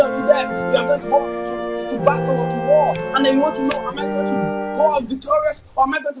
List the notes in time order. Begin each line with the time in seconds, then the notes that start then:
0.00 A3 C4 C5 F5
0.48 F3 A4
0.99 A#3 F4 D5
1.97 E3 G4 C5
2.94 F#3 A3 A4
3.92 G3 D4 G4 A#4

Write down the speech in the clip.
unto death? You are going to go to, to, to battle or to war, and then you want to know, am I going to go out victorious or am I going to